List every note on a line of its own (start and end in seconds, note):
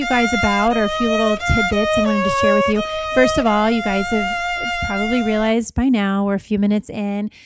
0.00 0.69 F5
0.70 1.39 D#5
1.39 1.71 F5
1.71 2.05 D#5
2.05 2.74 C#5
2.75 3.44 D#5
3.46 5.51 F5